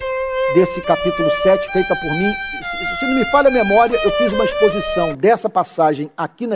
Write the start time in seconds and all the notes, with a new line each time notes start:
0.00 C5
0.83 D5
1.67 G5
2.61 F5
3.46 G5
3.91 D#5
4.09 D5
4.31 C5
4.51 D5
4.71 D#5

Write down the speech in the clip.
desse capítulo 7, feita por mim. Se, se não me falha a memória, eu fiz uma exposição dessa passagem aqui na